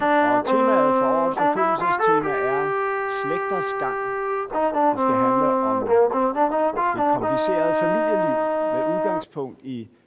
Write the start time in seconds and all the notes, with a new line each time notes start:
0.00 D4
0.46 C4
1.38 D4
1.56 E4
1.79 F4
1.99 A4
2.22 G4
4.53 D#4
4.73 D4
4.95 C4
5.87 A#3
6.12 C4
6.34 D4
6.50 D#4
6.76 F4
6.97 D4
7.22 D#4